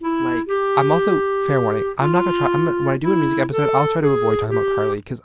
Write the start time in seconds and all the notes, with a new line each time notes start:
0.00 E4
0.46 G4
1.99 F4
3.00 E4
3.49 A4
3.99 G#4
4.47 G4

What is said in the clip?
like I'm also fair warning. I'm not gonna try. I'm when I do a music episode, I'll try to avoid talking about Carly because